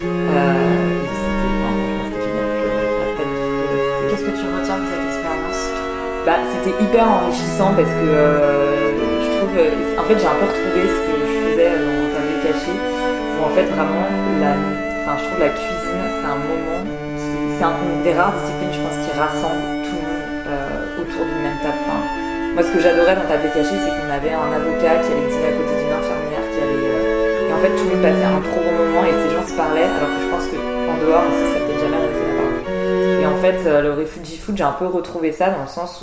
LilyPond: <<
  \new Staff \with { instrumentName = "violin" } { \time 4/4 \tempo 4 = 57 cis''2 c''4 cis''4 | e''2 dis''4 e''4 | cis''8 d''8 e''2 fis''4~ | fis''4 e''2. |
fis''1 | a''4. g''8 fis''4 e''4 | d''4 cis''4. d''8 e''4 | fis''4 d''2 cis''4 | }
  \new Staff \with { instrumentName = "violin" } { \time 4/4 gis'4 ais'4 gis'2~ | gis'4 fis'2 gis'4 | e'4 a'2. | b'2 a'2~ |
a'1~ | a'2. b'4~ | b'4 a'2 b'4 | fis'4. e'8 fis'8 gis'8 ais'4 | }
  \new Staff \with { instrumentName = "viola" } { \time 4/4 f'4 dis'2 cis'4~ | cis'2 b2 | a8 b8 cis'8 d'8 e'8 cis'8 d'4~ | d'2. cis'4 |
d'1 | e'8 d'8 e'4 d'4 b4~ | b4 e'4 fis'4 e'4 | cis'4 b8 cis'8 d'8 e'8 fis'4 | }
  \new Staff \with { instrumentName = "cello" } { \time 4/4 f4 g4 gis4 cis4 | cis'4 ais4 b4 e4 | a4. b8 cis'8 a8 d'8 cis'8 | b8 a8 g4 a2 |
d2. d'4 | cis'2 d'4 gis4~ | gis4 a4 gis8 fis8 gis4 | ais4 b4 b,4 fis4 | }
>>